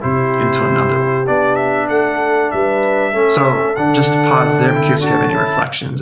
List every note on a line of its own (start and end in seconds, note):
0.00 1.27 C3
0.00 1.25 E4
0.00 1.88 G4
0.00 1.27 C5
1.26 1.89 B3
1.26 3.13 D4
1.26 1.55 D5
1.55 1.86 E5
1.88 2.52 A3
1.88 2.51 A4
1.88 2.51 F#5
2.51 3.14 G3
2.51 3.11 B4
2.51 3.75 E5
3.11 3.76 A3
3.11 3.76 C#4
3.11 5.61 A4
3.75 5.00 D3
3.75 4.71 D4
3.75 4.67 F#5
4.67 5.01 E4
4.67 4.98 G5
5.00 5.29 D4
5.00 5.32 F#4
5.00 5.64 A5
5.29 5.60 C#4
5.29 5.64 E4